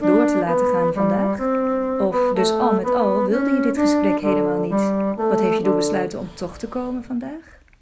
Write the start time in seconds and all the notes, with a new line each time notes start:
0.00 D4
0.45 B3
0.95 G3
1.37 C4
2.11 B3
2.34 A3
2.83 B3
3.29 C#4
3.75 D4
4.21 D3
4.69 G3
5.16 A3
5.61 D3